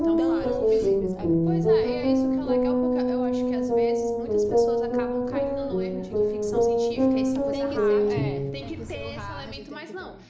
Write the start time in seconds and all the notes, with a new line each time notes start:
0.00 E4
0.43 B3
0.60 A3
0.82 G3
1.01 F#3
1.22 E3
1.63 A3
1.83 B3
2.02 C4
2.46 B3
3.69 A#3
4.27 G#3
4.51 A#3
4.90 B3
5.32 C#4
5.70 F#3
6.12 G#3
6.54 A#3
6.97 C4
7.36 C#4
7.75 G#3
8.16 C#3